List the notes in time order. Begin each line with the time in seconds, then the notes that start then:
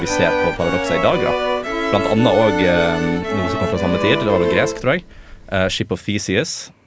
0.00 D4 B4 G5
0.06 B3
0.54 A#3 C#4 C#5 F#5
0.85 E5
1.08 B3 F#4 B4 D5
1.63 C#4 E4 A4 E5
2.14 D4 F#5
3.21 A3 C#4 E5
3.74 G#3 B3 B4 D5
3.98 E4
4.26 A3 A4 C5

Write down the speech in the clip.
vi ser på paradokser i dag. da. Blant annet òg eh, noe som kom fra samme tid, det var vel gresk, tror jeg. Eh, Ship of Theseus,